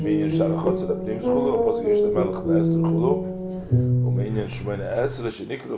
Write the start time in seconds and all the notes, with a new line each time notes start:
0.00 D#3
0.30 E3
0.63 F#3
1.22 B3
1.54 A#3
1.83 G#3
2.15 F#3
2.44 E3
3.04 F#3
3.70 B2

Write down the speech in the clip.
Meinye Shara Chotzer Apnim Chulu, Apos Gvish Lamelech Lester Chulu, ומעניין שמונה עשרה שנקרו